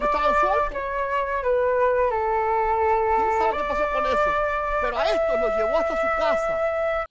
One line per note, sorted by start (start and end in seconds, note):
0.00 0.70 D5
0.73 1.43 C#5
1.43 2.10 B4
2.10 3.51 A4
3.51 4.93 D5
4.94 7.06 E5